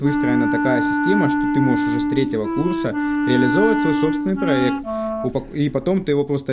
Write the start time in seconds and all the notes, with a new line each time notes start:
0.00 D4
2.40 E4
2.90 D4
4.33 C#4
4.82 A3